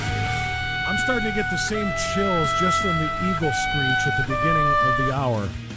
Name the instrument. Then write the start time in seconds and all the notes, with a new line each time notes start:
oboe
0.00 F#5
1.72 E5
3.41 F#5
4.29 D5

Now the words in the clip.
I'm starting to get the same chills just from the eagle screech at the beginning of the hour